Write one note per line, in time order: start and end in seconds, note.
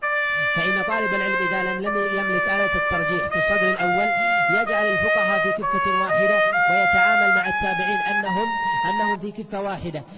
0.02 0.90 D5
0.90 1.81 C5
1.85 3.30 D5
3.30 3.76 D#5
3.78 4.66 F5
4.66 5.57 D#5
5.61 6.07 C#5
6.07 6.52 D#5
6.52 7.43 F5
7.43 8.23 G#5
8.25 9.16 A#5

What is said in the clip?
فإن طالب العلم إذا لم لم يملك آلة الترجيح في الصدر الأول يجعل الفقهاء في كفة واحدة ويتعامل مع التابعين أنهم أنهم في كفة واحدة.